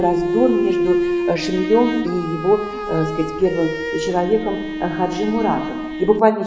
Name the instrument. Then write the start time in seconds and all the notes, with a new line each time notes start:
viola
0.00 F4
1.37 D#4
2.06 G#4
3.44 A#4
4.17 D#4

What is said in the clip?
раздор между Шамилем и его, сказать, первым человеком Хаджи Муратом. И буквально